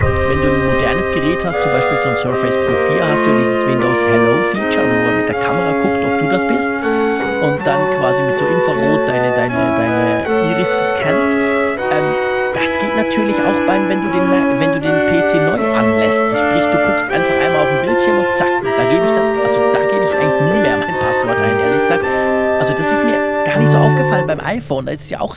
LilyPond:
<<
  \new Staff \with { instrumentName = "trumpet" } { \time 4/4 \tempo 4 = 79 dis''2 f''4 dis''4~ | dis''4 d''4 dis''4 f''4~ | f''4 fis''4 a''2~ | a''8 gis''4 fis''4 e''4 fis''8~ |
fis''8 gis''2. fis''8~ | fis''8 e''4 f''4 g''4 a''8~ | a''8 ais''2 a''4. | g''4 a''2. | }
  \new Staff \with { instrumentName = "horn" } { \time 4/4 c''2 d''4 c''4~ | c''4 ais'4 gis'2~ | gis'4 a'8 b'8 cis''4 b'8 cis''8 | dis''8 e''8 dis''8 cis''2 b'8~ |
b'2~ b'8 cis''4 d''8~ | d''8 cis''4 d''4 c''4.~ | c''8 e''4 d''2 c''8 | ais'4 dis''4 d''4. c''8 | }
  \new Staff \with { instrumentName = "clarinet" } { \time 4/4 g'2 gis'4 g'4 | f'2 dis'4 cis'4~ | cis'2 fis'2~ | fis'8 e'4 a'4 gis'4 fis'8~ |
fis'8 e'2. fis'8 | g'8 a'2 g'4 f'8~ | f'8 g'2. fis'8 | g'2. fis'4 | }
  \new Staff \with { instrumentName = "double bass" } { \time 4/4 c'2 b4 c'8 ais8 | a4 ais4 c'4 cis'4~ | cis'4 a8 gis8 fis4 gis8 a8 | b8 cis'8 b8 a8 b8 cis'4 dis'8~ |
dis'8 e'4 d'4 cis'4 d'8~ | d'8 a4 d'4 e'4 f'8~ | f'8 e'8 a8 ais4 c'8 d'8 dis'8~ | dis'8 d'8 c'4 d'4 d4 | }
>>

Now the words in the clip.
Wenn du ein modernes Gerät hast, zum Beispiel so ein Surface Pro 4, hast du ja dieses Windows Hello Feature, also wo er mit der Kamera guckt, ob du das bist und dann quasi mit so Infrarot deine, deine, deine Iris scannt. Ähm, das geht natürlich auch beim, wenn du den, wenn du den PC neu anlässt. Das spricht, du guckst einfach einmal auf den Bildschirm und zack. Und da gebe ich dann, also da gebe ich eigentlich nie mehr mein Passwort ein, mhm. ehrlich gesagt. Also das ist mir gar nicht so aufgefallen beim iPhone, da ist es ja auch